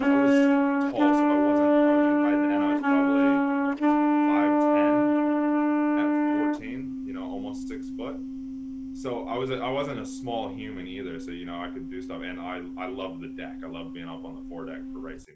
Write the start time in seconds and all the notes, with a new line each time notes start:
0.00 C#4
0.96 D4
2.80 C#4
3.78 D4
6.56 C4